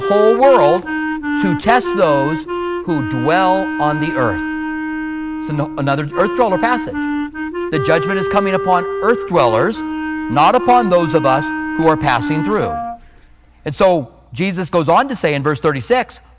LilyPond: \new Staff \with { instrumentName = "clarinet" } { \time 4/4 \tempo 4 = 148 g'4 f'4 dis'4 d'4 | g'8 f'8 dis'4 f'4 dis'4~ | dis'1~ | dis'2. f'4 |
dis'4 d'4 dis'8 f'8 g'4~ | g'2. f'4 | dis'2 f'4 dis'4~ | dis'2 d'4 ais4 | }